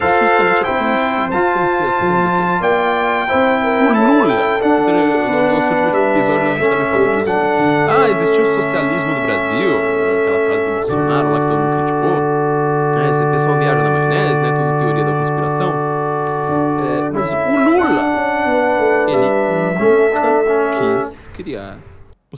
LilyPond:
<<
  \new Staff \with { instrumentName = "trumpet" } { \time 4/4 \tempo 4 = 91 f''4 g''4 a''2 | g''2 a''8 g''8 fis''4~ | fis''4 e''2 fis''4 | e''1~ |
e''8 d''2.~ d''8~ | d''1~ | d''2 e''4 fis''4~ | fis''4 e''2. | }
  \new Staff \with { instrumentName = "horn" } { \time 4/4 c''1 | d''4 c''8 ais'8 a'2 | b'2 a'2~ | a'1~ |
a'1~ | a'1~ | a'1 | b'2 a'4. g'8 | }
  \new Staff \with { instrumentName = "trombone" } { \time 4/4 a'4 e'4 f'2~ | f'4 e'2 d'4~ | d'2 cis'4 d'4 | cis'1~ |
cis'8 fis'2.~ fis'8~ | fis'1~ | fis'2 e'4 d'4~ | d'2 cis'8 d'8 cis'4 | }
  \new Staff \with { instrumentName = "tuba" } { \time 4/4 f'4 c'4 f'4 f4 | ais4 c'4 cis'4 d'4 | b4 g4 a8 g8 fis8 d8 | a1~ |
a8 d2.~ d8~ | d1~ | d4 d'4 cis'4 d'8 cis'8 | b8 a8 g4 a2 | }
>>